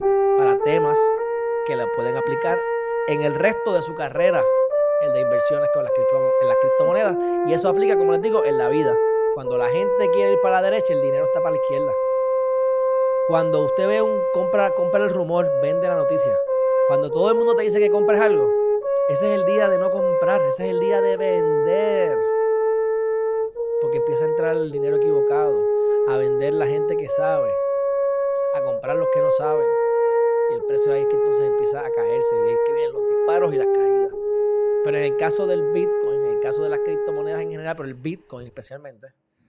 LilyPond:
\new Staff \with { instrumentName = "horn" } { \time 4/4 \tempo 4 = 51 g'8 a'8 ais'2~ ais'8 c''8 | d''4 c''4 f'8 g'8 a'4 | b'4 c''2.~ | c''4 cis''4 c''8 ais'8 gis'4 |
cis''4 c''8 ais'8 a'2 | ais'4 gis'2 cis''4~ | cis''8 c''8 ais'4 gis'4 ais'4 | gis'8 g'8 gis'2. | }